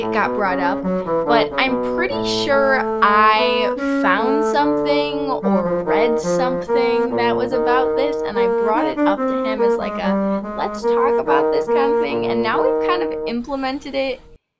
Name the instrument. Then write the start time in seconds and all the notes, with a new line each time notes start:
bassoon
0.00 A2
0.21 B2
0.44 C#3
0.82 F#3
1.04 E3
1.24 D3
1.50 C#3
1.65 B2
2.09 A2
2.49 A3
3.36 B3
3.76 C#4
4.17 A3
4.56 D3
5.42 G3
5.63 F3
5.84 D#3
6.22 F3
6.67 A#3
7.09 A#2
7.49 D#3
8.33 A#3
8.74 D#4
8.95 D4
9.16 C4
9.57 A#3
9.80 G#3
10.02 G3
10.42 G#3
10.81 A#3
11.25 D#3
11.66 A#3
12.09 A#2
12.52 D#3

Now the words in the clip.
It got brought up, but I'm pretty sure I found something or read something that was about this, and I brought it up to him as like a let's talk about this kind of thing. And now we've kind of implemented it